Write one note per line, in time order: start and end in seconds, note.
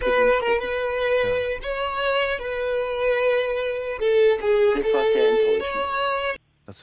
0.01 0.40 B4
0.40 0.58 A#4
0.58 1.58 B4
1.62 2.39 C#5
2.39 3.99 B4
3.99 4.39 A4
4.41 4.81 G#4
4.83 5.60 A4
5.60 6.36 C#5